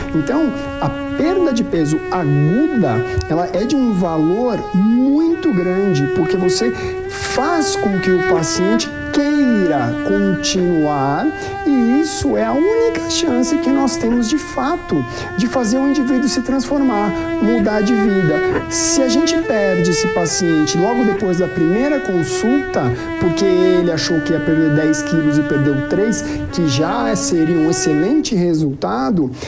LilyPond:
\new Staff \with { instrumentName = "cello" } { \time 4/4 \tempo 4 = 68 cis'2 fis'2 | gis'2 fis'2 | g'4 fis'8 e'8 d'2 | g'2 e'2 |
f'2. e'4 | g'8 fis'8 e'4 a'4 g'4 | fis'2 e'4 d'4~ | d'2 cis'4 fis'4 | }